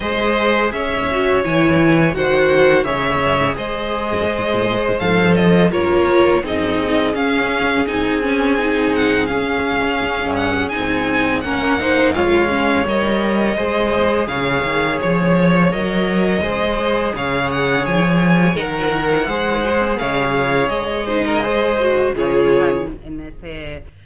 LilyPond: <<
  \new Staff \with { instrumentName = "violin" } { \time 4/4 \tempo 4 = 84 dis''4 e''4 gis''4 fis''4 | e''4 dis''2 f''8 dis''8 | cis''4 dis''4 f''4 gis''4~ | gis''8 fis''8 f''4. fis''8 gis''4 |
fis''4 f''4 dis''2 | f''4 cis''4 dis''2 | f''8 fis''8 gis''4 fis''2 | f''4 dis''2 cis''4 | }
  \new Staff \with { instrumentName = "violin" } { \time 4/4 c''4 cis''2 c''4 | cis''4 c''2. | ais'4 gis'2.~ | gis'1 |
ais'8 c''8 cis''2 c''4 | cis''2. c''4 | cis''2 ais'4 c''4 | cis''4. c''16 ais'16 c''4 gis'4 | }
  \new Staff \with { instrumentName = "viola" } { \time 4/4 gis'4. fis'8 e'4 fis'4 | gis'2. a'4 | f'4 dis'4 cis'4 dis'8 cis'8 | dis'4 cis'2 dis'4 |
cis'8 dis'8 f'8 cis'8 ais'4 gis'4~ | gis'2 ais'4 gis'4~ | gis'2 ais'4 gis'4~ | gis'4. dis'8 gis'8 fis'8 f'4 | }
  \new Staff \with { instrumentName = "cello" } { \time 4/4 gis4 cis'4 e4 dis4 | cis4 gis2 f4 | ais4 c'4 cis'4 c'4~ | c'4 cis'2 c'4 |
ais4 gis4 g4 gis4 | cis8 dis8 f4 fis4 gis4 | cis4 f4 dis4 gis4 | cis4 gis2 cis4 | }
>>